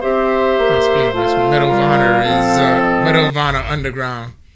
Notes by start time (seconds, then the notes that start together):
0.00 C4 G4 C5 E5
0.58 A#3
1.12 A3 F4 F5
1.67 G3 A#4
2.23 F3 C4 A4
2.80 D#5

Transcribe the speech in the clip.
Oh, speaking of which, Medal of Honor is uh, Medal of Honor Underground.